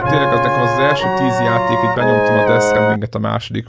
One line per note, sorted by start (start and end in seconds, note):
0.00 1.01 C#3
0.00 0.98 F4
0.00 1.97 C#5
0.00 0.98 G#5
0.98 1.99 F#3
0.98 1.46 F#4
0.98 1.96 A#5
1.46 1.95 F4
1.98 2.96 G#3
1.98 2.96 D#4
1.98 2.96 C5
1.98 2.46 G#5
2.46 2.95 F#5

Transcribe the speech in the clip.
Tényleg az nekem az, az első tíz játék, itt benyomtam a Death Stranding-et, a második,